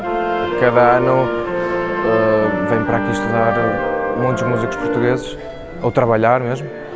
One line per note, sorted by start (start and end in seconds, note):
0.00 0.48 A3
0.00 2.38 F4
0.00 0.73 C5
0.00 0.47 F5
0.48 0.95 A#3
0.48 1.45 D5
0.73 0.83 A#4
0.83 0.95 A4
0.96 1.44 A#2
0.96 1.43 A#4
1.44 2.39 F3
1.44 2.84 A4
1.44 2.39 C5
2.38 2.86 F#3
2.38 3.33 D4
2.38 2.84 D5
2.84 3.57 G3
2.84 4.26 G4
2.84 3.31 A#4
3.32 4.27 A#3
3.32 3.77 D5
3.57 3.79 F3
3.77 4.26 D#3
3.77 4.72 C5
4.27 4.75 F3
4.27 4.75 A3
4.27 5.22 F4
4.74 5.23 A#2
4.74 5.23 D4
4.74 5.21 A#4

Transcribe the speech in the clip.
Cada ano uh, vem para aqui estudar muitos músicos portugueses ou trabalhar mesmo.